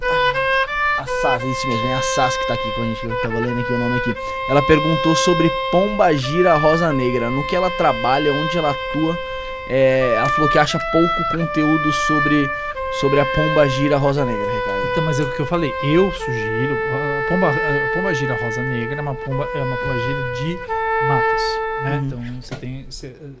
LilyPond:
\new Staff \with { instrumentName = "oboe" } { \time 4/4 \tempo 4 = 87 b'8 c''8 d''8 b'8 c''2~ | c''8 b'16 a'16 b'4 c''2~ | c''4 d''4 c''2~ | c''2~ c''8 d''4 e''8~ |
e''8 d''2 c''4.~ | c''8 b'2 c''4 a'8~ | a'1 | b'2 a'2 | }